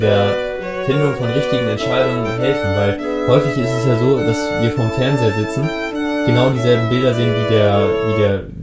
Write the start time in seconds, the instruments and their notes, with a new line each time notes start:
0.00 tuba B3, horn F#4, clarinet B4, violin D5
0.58 tuba F#3, violin C#5
0.88 clarinet A#4
1.16 tuba B3, clarinet B4, violin D5
1.76 tuba C#4, horn E4, clarinet A4, violin E5
2.24 violin G5
2.36 horn D4, tuba D4, violin F#5
2.97 horn B3, clarinet G#4, violin E5
3.55 tuba C#4, horn E4, clarinet A4
4.15 tuba D4, horn D4, violin F#5
4.74 tuba C#4, horn E4, violin A5
5.03 horn D4
5.34 horn E4
5.62 violin G5
5.90 tuba D4, horn D4, violin F#5
6.53 tuba C#4, horn E4, violin E5
7.11 tuba G#3, clarinet B4, violin D5
7.70 tuba A3, clarinet A4, violin C#5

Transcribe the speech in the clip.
der Findung von richtigen Entscheidungen helfen, weil häufig ist es ja so, dass wir vorm Fernseher sitzen, genau dieselben Bilder sehen wie der, wie der